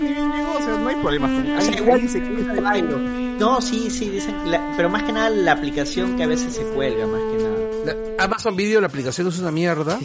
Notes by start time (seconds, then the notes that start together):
0.00 D4
1.17 C4
1.44 D4
1.77 B3
4.16 D4
5.94 B3
6.54 A3